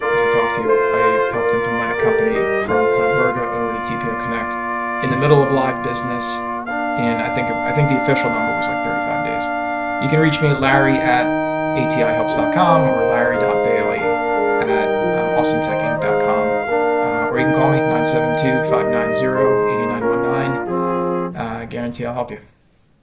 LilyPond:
<<
  \new Staff \with { instrumentName = "trumpet" } { \time 4/4 \tempo 4 = 90 d''4 c''4 d''4. dis''8 | f''4 d''2.~ | d''2 f''2~ | f''1 |
g''1 | f''2 g''2 | f''2 g''2 | dis''4 c''4 ais'4 gis'4 | }
  \new Staff \with { instrumentName = "horn" } { \time 4/4 ais'4 c''4 ais'2 | c''4 ais'2.~ | ais'1~ | ais'1~ |
ais'2. c''4~ | c''4 ais'2~ ais'8 c''16 d''16 | c''4 ais'2.~ | ais'4 gis'4 f'2 | }
  \new Staff \with { instrumentName = "trombone" } { \time 4/4 f'2. g'4 | f'1~ | f'2 d'2~ | d'1 |
dis'1~ | dis'4 d'4 dis'2~ | dis'4 d'4 dis'2~ | dis'2 cis'4 c'4 | }
  \new Staff \with { instrumentName = "tuba" } { \time 4/4 ais4 a4 ais4 a8 g8 | a4 ais2.~ | ais1~ | ais1 |
dis'8 dis4. dis'8 d'8 c'8 ais8 | gis4 ais8 gis8 g8 f8 dis4 | gis4 ais4 dis2 | g4 gis4 ais4 f4 | }
>>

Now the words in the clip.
As I talked to you, I helped implement a company from Cloudvirga over to TPO Connect in the middle of live business. In I think I think the official number was like 35 days. You can reach me at Larry at atihelps.com or Larry.Bailey at um, awesometechinc.com. Uh, or you can call me 972 590 8919. Uh, guarantee I'll help you.